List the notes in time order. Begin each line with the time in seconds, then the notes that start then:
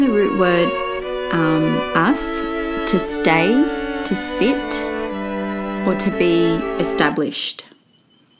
0.00 A#3 F#4 C#5
1.00 B3 B4 D5
2.04 C#4 E4 A4 E5
3.05 D4 F#5
3.60 C#4
4.10 B3 B4
4.60 A3
5.10 G3 E5
6.09 A3 C#4 A4
6.60 G4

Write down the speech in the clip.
the root word um, as, to stay, to sit, or to be established.